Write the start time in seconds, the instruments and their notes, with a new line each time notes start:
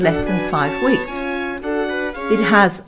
0.00 bassoon D4, horn F#4, viola A4, oboe F#5
0.25 viola B4, oboe G#5
0.50 bassoon C#4, viola C#5, oboe A5
0.79 bassoon B3
1.06 bassoon C#4, horn F4, oboe G#5
1.59 bassoon D4, horn F#4, viola A4, oboe F#5
1.89 viola B4
2.13 bassoon C#4, horn G#4, viola C#5, oboe F5